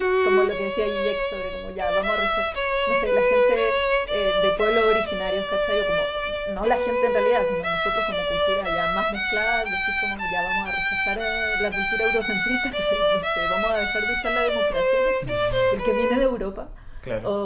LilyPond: \new Staff \with { instrumentName = "violin" } { \time 4/4 \tempo 4 = 118 fis'4 cis''2~ cis''8 d''8 | e''4 cis''4 b'4 cis''4 | d''4 e''4 d''2~ | d''4 b'2 e''4 |
d''4 e''4 fis''4 g''4 | a''4 g''4 fis''4 g''4 | fis''4 d''4 e''4 fis''4 | e''8 d''8 c''4 d''8 c''8 b'4 | }